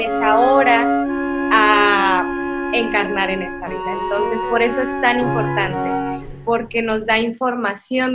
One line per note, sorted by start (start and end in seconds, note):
0.00 3.64 C#4
0.00 1.05 G#4
0.00 5.44 C#5
0.00 0.39 F5
0.39 0.52 G#5
0.54 1.04 F5
1.04 3.64 F4
1.04 3.63 G#5
3.64 3.89 F#3
3.64 5.19 F#4
3.64 4.65 A#5
3.89 4.14 G#3
4.15 4.41 A#3
4.41 4.66 B3
4.65 5.18 C#4
4.65 5.68 G#5
5.19 5.71 C#3
5.19 5.70 F4
5.44 5.68 B4
5.68 6.22 F#3
5.68 6.23 C#4
5.68 6.20 A#4
5.68 6.21 F#5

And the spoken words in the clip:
esa hora, a encarnar en esta vida. Entonces, por eso es tan importante porque nos da información